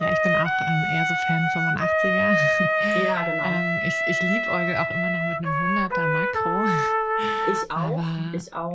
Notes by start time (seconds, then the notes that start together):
0.00 D#5
0.44 F#5
1.79 D#5
3.15 E5
5.43 C#5
5.90 B4
6.34 A4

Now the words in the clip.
Ja, ich bin auch ähm, eher so Fan 85er. Ja, genau. ähm, ich ich liebe Eugel auch immer noch mit einem 100er Makro. Ich auch. Aber, ich auch.